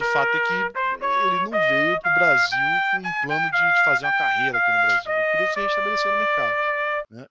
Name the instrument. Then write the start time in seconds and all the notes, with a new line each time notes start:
trumpet
0.00 A#4
0.75 C5
1.00 C#5
1.52 D#5
2.03 F5
2.50 G5
3.03 G#5
3.29 G5
3.52 F5
4.02 G5
4.52 F5
5.05 D#5
5.55 D5